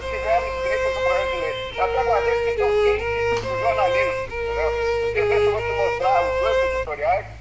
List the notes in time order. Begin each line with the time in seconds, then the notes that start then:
0.00 C5
1.73 A#4
2.56 G#4
2.98 A#4
3.41 C5
4.29 A#4
5.14 G#4
5.57 A#4
6.00 C5